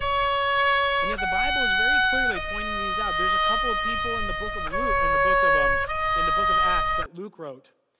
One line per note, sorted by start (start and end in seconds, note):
0.00 1.16 C#5
1.17 2.35 F#5
2.35 4.70 D#5
4.71 5.87 C#5
5.87 7.05 D#5